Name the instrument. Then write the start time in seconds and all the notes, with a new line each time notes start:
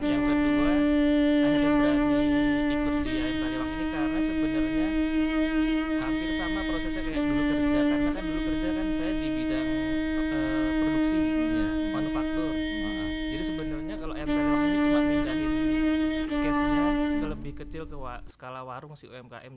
viola
0.00 D4
3.05 D#4
7.13 D4
8.16 D#4
14.26 D4
15.26 D#4
16.29 D4